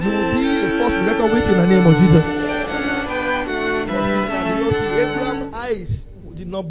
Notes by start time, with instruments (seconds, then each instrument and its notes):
0.00 cello C4, viola E4, violin A4 A5
0.42 cello C#4, violin G5
1.21 cello D4, violin F#5
1.27 viola D4
1.63 cello D3
2.25 cello D4
2.48 violin G5
2.67 cello C#4, violin F#5
3.04 cello B3, violin B4 G5
3.46 cello A3, violin F#4 F#5
3.87 cello G3, violin B4 E5
4.28 cello A3, viola C#4, violin A4
4.68 cello D3, viola D4, violin F#5
5.11 viola C#4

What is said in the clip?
you will be a force to be reckoned with in the name of Jesus. I was reading and I did not see Abraham's eyes did not